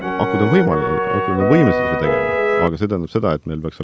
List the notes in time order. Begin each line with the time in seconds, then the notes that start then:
0.00 F#3 C#4 A#4 F#5
0.68 F#4 C#5
1.32 B3 B4
1.38 D#5
2.02 A#3 G#4 E5
2.35 G#3